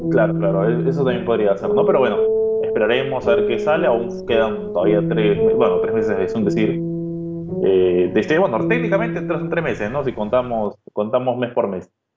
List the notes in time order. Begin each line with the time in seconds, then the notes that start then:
0.00 E3
1.07 F#3
1.61 G#3
2.12 A3
3.22 G#3
3.74 F#3
4.29 G#3
4.80 E3
5.34 A3
6.41 E3
7.49 F#3
8.55 E3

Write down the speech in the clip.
Claro, claro, e-, eso también podría ser, ¿no? Pero bueno, Esperaremos a ver qué sale. Aún quedan todavía tres, bueno, tres meses es un decir. Eh, este, bueno, técnicamente son tres meses, ¿no? Si contamos, contamos mes por mes.